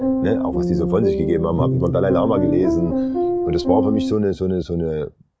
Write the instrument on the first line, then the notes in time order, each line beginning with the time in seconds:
tuba
0.00 C4
0.52 F3
1.00 G3
1.58 C3
2.07 C4
2.34 D4
2.63 E4
2.89 C4
3.14 F4
3.64 C4